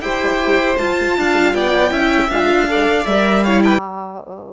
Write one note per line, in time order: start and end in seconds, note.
0.00 0.76 E4
0.00 0.78 G4
0.00 1.17 C5
0.00 0.76 G5
0.77 1.90 F4
0.77 1.17 F4
0.77 1.53 A5
1.17 1.53 D4
1.17 1.56 F5
1.53 1.91 B3
1.53 1.91 D5
1.53 2.29 G5
1.90 2.29 C#4
1.90 2.28 E4
1.90 2.67 E5
2.29 3.05 D4
2.29 2.68 F4
2.29 3.06 F5
2.68 3.06 A4
2.68 3.43 D5
3.05 3.79 G3
3.05 3.46 A#4
3.05 3.43 E5
3.43 3.79 E4
3.43 3.62 C#5
3.43 3.62 F5
3.63 3.79 B4
3.63 3.79 G5